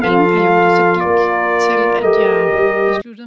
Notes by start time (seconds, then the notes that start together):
0.00 F3 F4 A4 F5
1.00 A#3 A#4 D5
2.00 A3 G4 D#5
2.51 G3